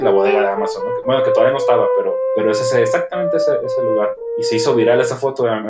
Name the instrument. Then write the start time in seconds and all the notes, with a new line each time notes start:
horn
0.00 G4
0.54 A4
0.77 B4
1.03 C5
1.55 B4
2.06 C5
3.11 D5
3.63 C5
4.17 A#4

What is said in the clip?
y la bodega de Amazon, ¿no? bueno, que todavía no estaba, pero, pero es ese, exactamente ese, ese lugar. Y se hizo viral esa foto,